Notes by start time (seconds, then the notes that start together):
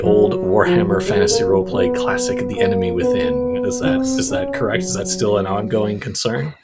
0.03 F#3
0.64 F3
0.89 F#3
1.06 G#3
1.30 A#3
1.50 F#3
1.71 B3
2.56 A#3
3.01 B3
3.82 C4
4.30 C#4
4.72 F#3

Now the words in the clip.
old Warhammer Fantasy Roleplay classic, The Enemy Within. Is that is Yes. that correct? Is that still an ongoing concern?